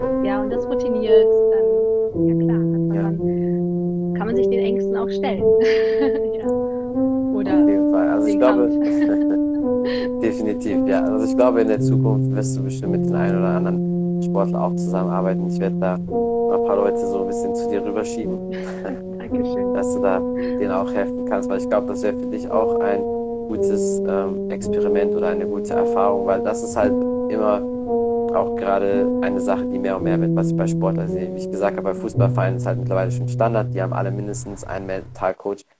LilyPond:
\new Staff \with { instrumentName = "tuba" } { \time 4/4 \tempo 4 = 56 c'8 b8 a4 e4 f4 | g4 a4 b8 c'8 d'4~ | d'4 b4 c'4 c4 | f2. ais4~ |
ais4 fis4 b2~ | b4 ais4 g4 gis4 | ais4 b4 ais4 b4 | e4 fis4 b,2 | }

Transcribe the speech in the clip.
ja, und das routiniert, dann, ja klar, hat man ja. dann, kann man sich den Ängsten auch stellen. ja. Oder Auf jeden Fall. Also ich glaube, definitiv, ja. Also ich glaube, in der Zukunft wirst du bestimmt mit den einen oder anderen Sportler auch zusammenarbeiten. Ich werde da noch ein paar Leute so ein bisschen zu dir rüberschieben. Dankeschön. Dass du da denen auch helfen kannst, weil ich glaube, das wäre für dich auch ein gutes ähm, Experiment oder eine gute Erfahrung, weil das ist halt immer auch gerade eine Sache, die mehr und mehr wird, was ich bei Sportlern sehe. Wie ich gesagt habe, bei mhm. Fußballvereinen ist halt mittlerweile schon Standard. Die haben alle mindestens einen Mentalcoach,